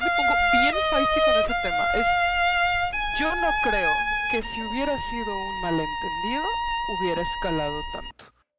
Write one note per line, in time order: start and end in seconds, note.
0.00 0.72 F5
0.72 1.46 D#5
1.48 2.92 F5
2.92 4.40 G#5
4.42 8.11 A#5